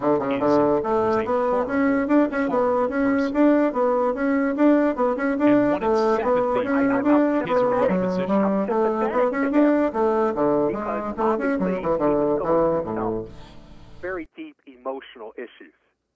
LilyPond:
\new Staff \with { instrumentName = "bassoon" } { \time 4/4 \tempo 4 = 145 d8 cis8 d4 a4 b4 | cis'4 d'8 cis'8 b4 cis'4 | d'4 b4 cis'4 d'4 | b8 cis'8 d'4 a4 b4 |
cis'4 d'4 b4 fis4 | g4 a4 b8 cis'8 d'4 | a4 d4 gis4 a8 cis'8 | fis8 e8 d4 e4 a,4 | }